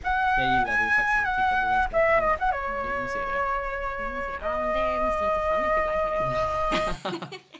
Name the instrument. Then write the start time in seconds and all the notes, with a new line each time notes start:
flute
0.03 F#5
0.64 G#5
1.24 F#5
1.92 E5
2.20 D#5
2.39 F#5
2.51 C#5
4.41 D#5